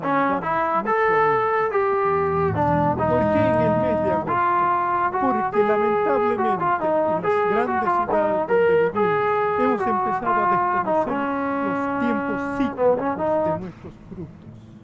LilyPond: \new Staff \with { instrumentName = "trombone" } { \time 4/4 \tempo 4 = 141 cis'4 e'4 a'2 | g'2 d'4 dis'4~ | dis'2 f'2 | fis'4 gis'2 fis'8 f'8 |
dis'4 gis'4 fis'8 f'8 dis'4 | ais'4 gis'2 fis'4 | f'4. dis'8 cis'2~ | cis'2 b8 cis'8 dis'4 | }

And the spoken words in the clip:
ayudamos mutuamente. ¿Por qué en el mes de agosto? Porque lamentablemente en las grandes ciudades donde vivimos hemos empezado a desconocer los tiempos cíclicos de nuestros frutos.